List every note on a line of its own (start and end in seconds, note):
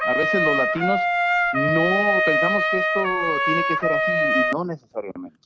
0.00 0.75 D#5
0.79 1.54 F5
1.54 3.04 D#5
3.04 3.79 C#5
3.81 4.53 D#5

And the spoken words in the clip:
A veces los latinos no pensamos que esto tiene que ser así y no necesariamente.